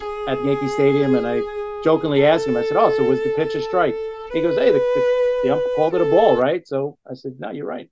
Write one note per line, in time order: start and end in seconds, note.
0.00 2.11 G#4
2.16 4.30 A4
4.30 5.90 B4
5.90 6.42 A4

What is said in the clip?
at Yankee Stadium, and I jokingly asked him, I said, "Oh, so was the pitch a strike?" He goes, "Hey, the, the, the ump called it a ball, right?" So I said, "No, you're right.